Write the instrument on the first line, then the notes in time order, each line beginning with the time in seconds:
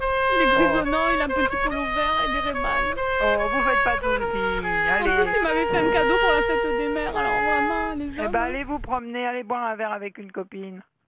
oboe
0.00 C5
0.84 C#5
1.28 C5
1.49 C#5
1.70 D#5
2.53 C#5
2.96 C5
3.38 C#5
4.02 B4
4.19 A#4
4.62 G#4
5.05 F#4
5.25 G#4
5.47 A#4
7.13 G#4